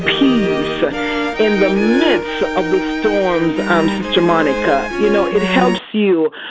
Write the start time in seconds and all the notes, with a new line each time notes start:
0.00 D#3 A#3 G4 D#5
0.89 A#3 D4 A#4 F5
1.32 D#4 G5
1.75 D4 F4 G#5
2.23 D#4 G5
3.55 G3 A#5
4.01 G#3 C5 G#5
4.89 C#4 F4 C#5
5.31 F#3 F#4 A#5
5.55 F4